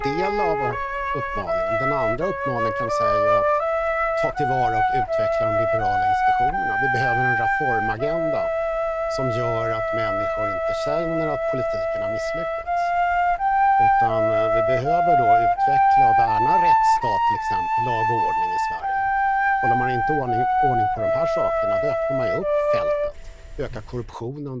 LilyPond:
\new Staff \with { instrumentName = "flute" } { \time 4/4 \tempo 4 = 83 gis'4 cis''4 e''4 cis''4 | d''4 e''4 fis''4 e''4 | fis''4 g''2 e''4~ | e''1~ |
e''4. f''4 g''4 e''8~ | e''8 f''4 g''4 a''4 ais''8 | a''2 g''2 | fis''4 e''2 d''4 | }